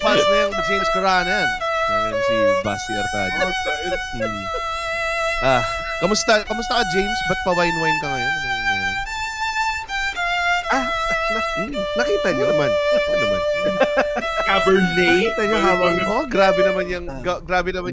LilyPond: \new Staff \with { instrumentName = "violin" } { \time 4/4 \tempo 4 = 114 d''4 e''4 fis''4 e''4 | cis''4 fis''2. | e''1~ | e''16 fis''2 a''4 g''8.~ |
g''4~ g''16 a''4. g''8 f''8.~ | f''16 e''2 d''4.~ d''16~ | d''2. e''4 | fis''4 e''2 d''4 | }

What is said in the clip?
pass na yung James Carana yan. Ah. Na ganun si Basti Artadi. Oh. Mm. Ah, kamusta kamusta ka James? Ba't pa wine-wine ka ngayon? Anong meron? Ah, na- Mm, Nakita Oo nyo? naman. Oo naman. Cabernet. Nakita nyo habang... Oh, grabe naman yung ga- grabe naman